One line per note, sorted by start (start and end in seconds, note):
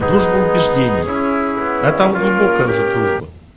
0.00 1.04 G#3
0.00 1.06 B3
0.00 1.07 D#4
0.00 2.14 G#4
1.04 1.57 C#4
1.04 3.20 C#4
1.04 2.14 E4
1.59 2.12 B3
2.14 3.20 A#3
2.14 2.67 F4
2.14 3.20 A#4
2.67 3.20 G4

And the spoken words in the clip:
Дружба убеждений. Это глубокая уже дружба.